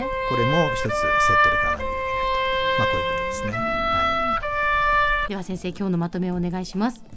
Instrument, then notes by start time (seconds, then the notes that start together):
oboe
0.00 C5
0.88 D5
1.78 C5
3.51 E5
4.41 D5